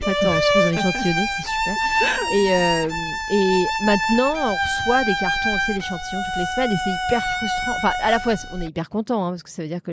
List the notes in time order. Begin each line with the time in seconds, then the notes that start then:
0.02 D5
0.72 G5
1.46 A5
2.13 A#5
2.89 A5
4.34 G5
5.79 F#5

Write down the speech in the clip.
fait, en se faisant échantillonner, c'est super. Et, euh, et maintenant, on reçoit des cartons entiers d'échantillons toutes les semaines et c'est hyper frustrant. Enfin, à la fois, on est hyper content hein, parce que ça veut dire que